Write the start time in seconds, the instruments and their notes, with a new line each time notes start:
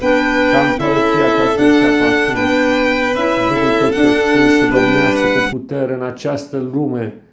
0.00 tuba B3, clarinet D4, violin B4 G5
0.77 tuba C#4, clarinet E4, violin A4 E5
1.54 clarinet D4, tuba D4, violin F#5
2.34 tuba B3, violin B4 G5
3.15 tuba C#4, clarinet E4, violin E5
3.54 violin A4
3.92 clarinet D4, tuba D4, violin F#5
4.70 tuba G3, violin B4 G5
5.15 violin F#5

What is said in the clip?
ca împărăția ta să înceapă acum și Duhul tău cel Sfânt să domnească cu putere în această lume